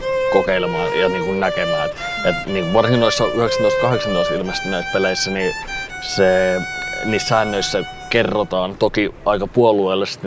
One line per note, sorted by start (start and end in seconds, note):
0.00 0.46 C5
0.46 1.43 A#4
1.43 1.92 D5
1.96 2.46 F5
2.47 3.45 D5
3.45 3.91 C5
3.91 4.40 D5
4.45 5.39 G5
5.39 5.63 A5
5.67 5.89 G5
5.89 8.59 F#5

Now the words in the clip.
kokeilemaan ja niin näkemään. Et, et niin varsinkin noissa 1918 ilmestyneissä peleissä, niin se, niissä säännöissä kerrotaan toki aika puolueellisesti